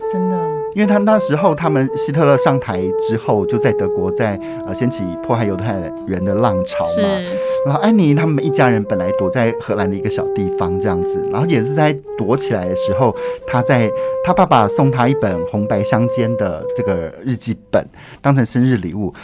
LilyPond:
\new Staff \with { instrumentName = "horn" } { \time 4/4 \tempo 4 = 112 a'4. b'8 c''8 d''8 g'8 a'8 | b'4 a'4 gis'2 | e'2.~ e'8 c''8~ | c''8 d''4 c''4 ais'8 gis'8 g'8~ |
g'8 c''4 ais'8 gis'8 g'4.~ | g'2~ g'8 gis'8 g'8 c''8~ | c''8 b'8 c''2 ais'4 | a'8 b'8 c''2 b'4 | }